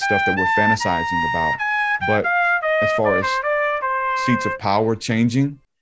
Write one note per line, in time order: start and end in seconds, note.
0.00 0.36 G5
0.36 0.77 A5
0.79 1.58 A#5
1.58 1.99 G#5
2.00 2.21 G5
2.23 2.61 F5
2.61 3.02 D#5
3.04 3.22 D5
3.22 3.43 C5
3.43 3.81 D5
3.81 4.62 C5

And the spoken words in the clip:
stuff that we're fantasizing about. But as far as seats of power changing